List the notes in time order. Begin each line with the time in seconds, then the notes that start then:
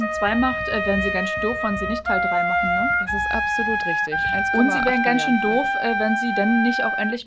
0.00 D#5
2.04 F5
3.06 G#5
4.10 G5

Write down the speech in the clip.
und 2 macht, äh, werden sie ganz schön doof, wenn sie nicht Teil 3 machen, ne? Das ist absolut richtig. 1, und sie wären ganz schön doof, äh, wenn sie dann nicht auch endlich